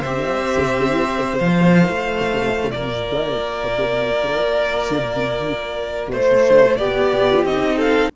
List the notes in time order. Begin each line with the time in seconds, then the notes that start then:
0.00 C4 G4 C5 E5
1.38 F3 F4 F5
1.88 A3
2.71 A#3 A#4 D5
6.11 A3 C5
6.77 B3 G4 D5
7.10 G4
7.30 F4
7.43 C4 D#4 D#5
7.76 A4 F5